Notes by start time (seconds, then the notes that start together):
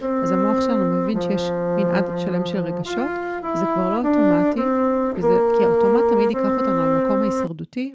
0.00 C4
1.13 F3
2.84 F4
3.42 E4
4.02 D4
4.56 C4
5.21 A#3
6.32 C4